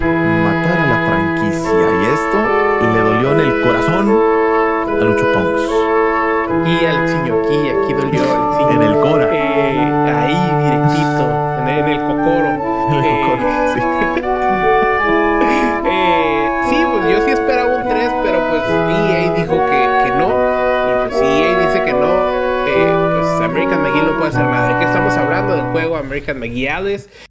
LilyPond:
<<
  \new Staff \with { instrumentName = "flute" } { \time 4/4 \tempo 4 = 74 b'2 cis''4 d''4 | e''4 cis''4 b'4 cis''4 | b'4 cis''4 d''4 e''4 | fis''2. g''8 a''8~ |
a''8 gis''4 fis''4 gis''4 a''8 | gis''4 fis''4. e''4. | fis''4 dis''4 e''4 d''8 cis''8 | d''4 cis''4 b'2 | }
  \new Staff \with { instrumentName = "oboe" } { \time 4/4 gis'2 a'2 | b'4 a'4 b'4 a'4 | gis'4 a'2.~ | a'1~ |
a'8 b'8 cis''8 d''2 cis''8~ | cis''2 b'2 | cis''4 b'4 cis''4 b'4~ | b'4 ais'4 fis'2 | }
  \new Staff \with { instrumentName = "saxophone" } { \time 4/4 e'2. fis'4 | e'1~ | e'2 d'4. cis'8 | d'2.~ d'8 e'8~ |
e'8 d'8 e'8 fis'4 e'4.~ | e'2 dis'4 gis'4 | fis'2 g'8 fis'4. | g'8 e'8 cis'8 d'16 e'16 d'2 | }
  \new Staff \with { instrumentName = "tuba" } { \time 4/4 e2 a4 gis8 fis8 | gis4 a4 gis4 a4 | e4 a8 g8 fis8 d8 a4 | d2~ d8 d'4 cis'8~ |
cis'8 b4. a8 gis4 cis'8~ | cis'8 b8 a4 b4 e4 | ais4 b4 ais4 b4 | e4 fis4 b,2 | }
>>